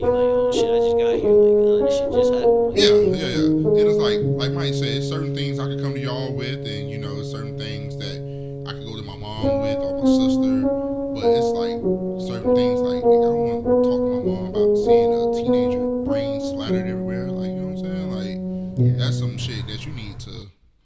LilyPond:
\new Staff \with { instrumentName = "tuba" } { \time 4/4 \tempo 4 = 99 b4 ais4 gis4 cis'8 b8 | ais8 gis8 fis8 dis8 gis4 cis4~ | cis1~ | cis2.~ cis8 cis'8~ |
cis'8 c'4 cis'4 ais4 fis8~ | fis8 b4 ais4 b4 fis8 | gis8 ais4 b4 cis'4 fis8~ | fis2. b,4 | }